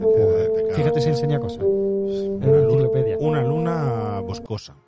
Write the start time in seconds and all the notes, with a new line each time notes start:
0.00 A3
0.77 A#3
1.59 G3
2.43 A3
3.22 A#3